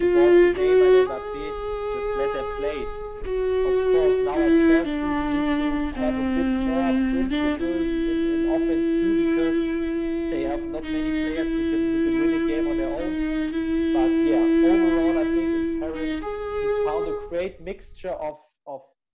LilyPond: \new Staff \with { instrumentName = "viola" } { \time 4/4 \tempo 4 = 111 f'4 fis'4 gis'2~ | gis'2 fis'2 | e'4 d'2 c'4~ | c'4. d'8 e'2~ |
e'1 | dis'4 e'2. | dis'4 e'2.~ | e'4. dis'8 gis'2 | }